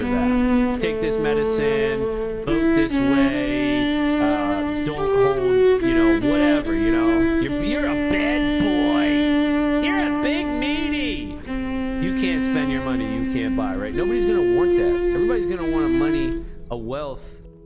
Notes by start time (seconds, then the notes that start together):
0.00 B3
0.80 A3
2.48 E4
2.89 C#4
3.31 D4
4.97 G4
5.37 F#4
5.80 E4
6.21 D4
6.65 E4
7.47 D4
11.46 C4
13.94 F4
15.59 E4